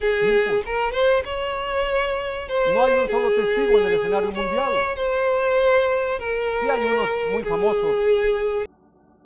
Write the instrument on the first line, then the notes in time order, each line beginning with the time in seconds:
violin
0.01 G#4
0.65 A#4
0.92 C5
1.24 C#5
2.48 C5
3.07 G#4
4.35 C#5
4.96 C5
6.19 A#4
7.43 G#4